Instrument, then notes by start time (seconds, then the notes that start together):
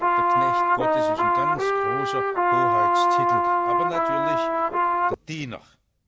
trombone
0.00 F4
0.80 D#4
1.18 F4
1.58 G4
2.35 F4
3.93 E4
4.72 F4